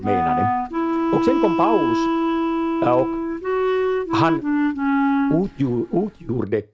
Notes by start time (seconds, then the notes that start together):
0.00 B3
0.70 E4
3.40 F#4
4.05 E4
4.39 D4
4.73 C#4